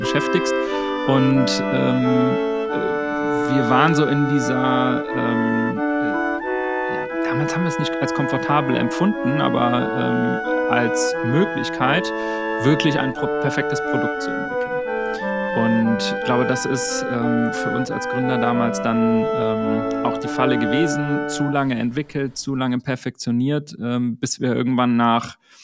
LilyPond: <<
  \new Staff \with { instrumentName = "clarinet" } { \time 4/4 \tempo 4 = 89 c''4 d''4 e''2 | fis''2.~ fis''8 a''8~ | a''8 fis''4 a''4 gis''4.~ | gis''2~ gis''8 fis''4.~ |
fis''8 gis''4 a''2 fis''8~ | fis''2 g''8 a''4 g''8~ | g''4. fis''4 g''8 fis''8 e''8~ | e''2 fis''2 | }
  \new Staff \with { instrumentName = "clarinet" } { \time 4/4 g'4. a'8 b'4 a'4~ | a'1~ | a'4. b'2~ b'8~ | b'4. cis''2 b'8~ |
b'4. cis''2 a'8~ | a'4. b'4 c''4 b'8~ | b'4. a'4 b'4. | a'1 | }
  \new Staff \with { instrumentName = "saxophone" } { \time 4/4 e'4 d'2 cis'4 | d'2.~ d'8 e'8~ | e'8 d'8 e'8 fis'4 e'4.~ | e'2.~ e'8 dis'8~ |
dis'8 e'2. d'8~ | d'1~ | d'1~ | d'4 cis'4 d'2 | }
  \new Staff \with { instrumentName = "bassoon" } { \time 4/4 c'4 b4 g4 a4 | d2~ d8 d'4 cis'8~ | cis'8 d'4 dis'4 e'4.~ | e'8 dis'4 cis'4 a4 b8~ |
b8 e4 a2 d8~ | d8 d'8 cis'8 b8 a8 g8 fis8 g8 | a8 b8 c'8 d'8 c'8 b8 a8 g8 | a4 a,4 d2 | }
>>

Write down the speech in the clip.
beschäftigst. Und ähm, äh, wir waren so in dieser, ähm, äh, ja, damals haben wir es nicht als komfortabel empfunden, aber ähm, als Möglichkeit, wirklich ein pro perfektes Produkt zu entwickeln. Und ich glaube, das ist ähm, für uns als Gründer damals dann ähm, auch die Falle gewesen. Zu lange entwickelt, zu lange perfektioniert, ähm, bis wir irgendwann nach